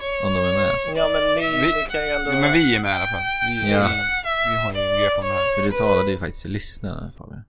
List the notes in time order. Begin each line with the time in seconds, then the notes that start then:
0.00 C#5
0.95 D5
1.40 E5
1.89 F#5
2.83 G5
3.81 F#5
4.23 E5
4.74 D5
5.21 C#5
5.70 B4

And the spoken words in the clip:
om de är med. Så. Ja men ni, Vi- ni kan ju ändå ja, men vi är med i alla fall. Vi, Ja. vi, vi har ju grepp om det här. För du talade ju faktiskt till lyssnarna Fabian.